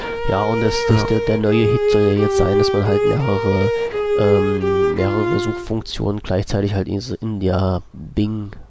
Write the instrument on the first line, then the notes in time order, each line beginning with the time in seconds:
violin
0.00 A#4
1.45 G#4
2.16 G4
2.85 G#4
3.20 A#4
3.91 G#4
4.60 G4
4.97 F4